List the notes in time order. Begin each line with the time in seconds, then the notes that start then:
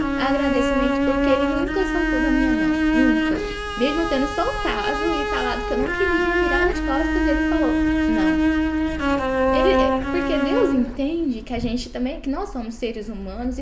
0.00 C#4
1.67 D#4
3.35 G#4
5.86 F4
6.72 D#4
8.99 C#4
9.19 C4
10.02 C#4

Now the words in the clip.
agradecimento porque ele nunca soltou da minha mão. Nunca. Mesmo eu tendo soltado e falado que eu não queria virar das costas, ele falou: não. Ele, é- porque Deus entende que a gente também, que nós somos seres humanos e